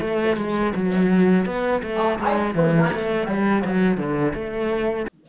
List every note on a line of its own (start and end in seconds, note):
0.00 0.36 A3
0.36 0.73 G#3
0.75 1.45 F#3
1.45 1.81 B3
1.82 2.19 A3
2.19 2.54 G#3
2.54 2.90 E3
2.92 3.27 A3
3.27 3.63 G3
3.64 3.97 F#3
3.97 4.33 D3
4.34 5.06 A3